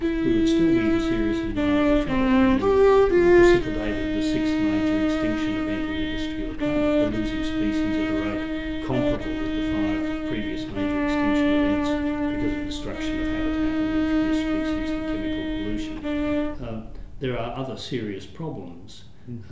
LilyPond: \new Staff \with { instrumentName = "viola" } { \time 4/4 \tempo 4 = 116 e'2. d'4 | c'4 g'4 f'4 dis'4~ | dis'1~ | dis'8. d'4 dis'2~ dis'16~ |
dis'4~ dis'16 d'8 dis'2~ dis'16~ | dis'8. d'2.~ d'16~ | d'4 dis'2.~ | dis'2. d'4 | }